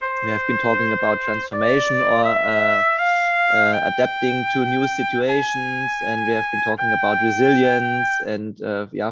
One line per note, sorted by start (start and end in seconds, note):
0.01 1.51 C5
1.51 2.23 D5
2.23 2.98 E5
2.98 3.73 F5
3.73 5.23 G5
5.27 6.77 G#5
6.77 8.27 G5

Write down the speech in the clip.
we have been talking about transformation or uh, uh, adapting to new situations and we have been talking about resilience and uh, yeah